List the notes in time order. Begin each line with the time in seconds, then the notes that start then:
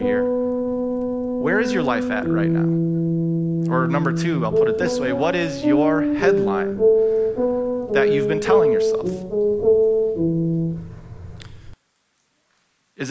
0.00 B3
2.22 E3
4.50 A3
4.80 B3
5.06 C#4
5.62 D4
6.20 G3
6.78 A3
7.36 B3
7.88 G#3
8.45 A3
9.03 F#3
9.30 G#3
9.61 A3
10.15 E3